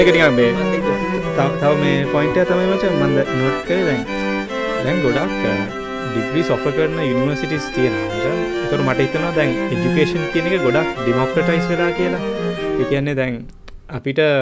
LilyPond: <<
  \new Staff \with { instrumentName = "violin" } { \time 4/4 \tempo 4 = 148 d''4. cis''8 b'4 cis''4~ | cis''4 b'4 d''2 | e''4 fis''4 g''4 e''4 | fis''4 g''4 e''2~ |
e''4 c''4 g''2 | f''8 g''2.~ g''8 | gis''4 g''4 f''4 e''4 | f''2 dis''4. cis''8 | }
  \new Staff \with { instrumentName = "violin" } { \time 4/4 b'4 ais'4 b'2 | ais'4 fis'4 b'4. a'8 | g'4 a'4 b'4 c''4~ | c''8 d''8 b'4 g'2~ |
g'2. c''4~ | c''4 d''4 c''2~ | c''4 cis''8 c''4 ais'8 c''4~ | c''4 ais'4. gis'8 g'4 | }
  \new Staff \with { instrumentName = "viola" } { \time 4/4 fis'4.~ fis'16 e'16 d'8 e'16 fis'16 g'4 | fis'8 e'8 d'4 fis'4 f'4 | e'8 d'8 c'4 d'4 c'8 d'16 e'16 | d'2 c'2~ |
c'2~ c'8 d'8 e'4 | f'2 e'8 d'8 e'4 | f'4. e'8 f'4 g'4 | gis'4 f'8 c'8 ais4 dis'4 | }
  \new Staff \with { instrumentName = "cello" } { \time 4/4 b4 fis4 g8 fis8 e4 | fis4 b,4 b8 a8 g4 | c'8 b8 a4 g4 a4 | d4 g4 c'2~ |
c'2. ais4 | a4 ais8 g8 c'8 ais8 a8 g8 | f4 ais8 c'8 cis'4 c'4 | f4 ais8 gis8 g8 f8 dis4 | }
>>